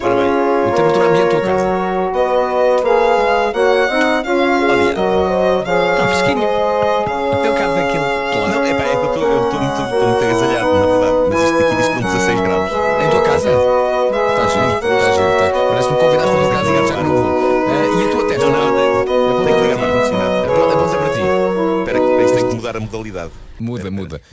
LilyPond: <<
  \new Staff \with { instrumentName = "violin" } { \time 4/4 \tempo 4 = 85 cis''2. dis''4 | f''4 fis''4 f''4 dis''4 | f''4 dis''4 f''2~ | f''4 fis''2. |
gis''4 fis''8 e''4. dis''4 | e''4 fis''8 e''8 dis''4 cis''4 | b'2 cis''4 dis''4 | e''8 dis''8 cis''2 b'4 | }
  \new Staff \with { instrumentName = "horn" } { \time 4/4 gis'4 ais'2 b'4~ | b'4 cis''8 dis''8 cis''8 gis'8 ais'8 c''8 | cis''4 c''4 cis''2~ | cis''2. b'4~ |
b'4 ais'4 b'2~ | b'4 cis''4. b'4 ais'8 | fis'4 gis'4~ gis'16 fis'4.~ fis'16 | b'2 ais'4 fis'4 | }
  \new Staff \with { instrumentName = "saxophone" } { \time 4/4 f'2 fis'2 | gis'4 fis'8 dis'8 f'4 fis'4 | gis'1~ | gis'4 cis'4 fis'8 e'8 dis'4 |
e'8 dis'8 cis'4 gis'4 fis'4 | gis'4 fis'2~ fis'8 e'8 | dis'2 cis'4 b4~ | b4 gis'4 fis'8 e'8 dis'4 | }
  \new Staff \with { instrumentName = "bassoon" } { \time 4/4 cis'4 ais4 fis4 b4 | ais8 gis8 ais8 c'8 cis'4 fis4 | f8 fis8 gis4 cis2 | cis'8 b8 ais8 gis8 ais4 b4 |
e4 fis4 gis8 ais8 b4 | gis4 ais4 b4 fis4 | b,4 gis4 ais4 b8 ais8 | gis8 fis8 e4 fis4 b,4 | }
>>